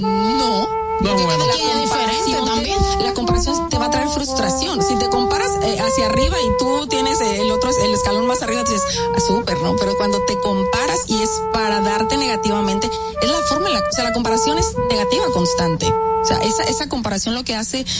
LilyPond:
\new Staff \with { instrumentName = "saxophone" } { \time 4/4 \tempo 4 = 114 a'2 b'4 a'4~ | a'4 g'4 f'8 e'8 d'4 | c'4 g'2 c''4 | b'4 a'4 b'2 |
cis''4 ais'4 b'2~ | b'4 a'2.~ | a'4 d''4. e''8 a'4 | b'2 a'2 | }